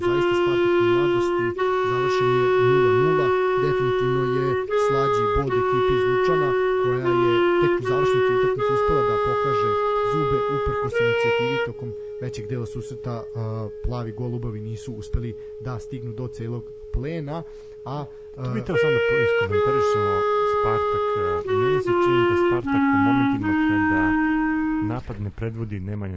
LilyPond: \new Staff \with { instrumentName = "clarinet" } { \time 4/4 \tempo 4 = 77 f'2 fis'2~ | fis'2 gis'4 fis'4~ | fis'4 f'4 fis'4 gis'4~ | gis'2 ais'4 gis'4~ |
gis'1~ | gis'1 | ais'4 gis'2~ gis'8 fis'8 | f'4 cis'4 dis'2 | }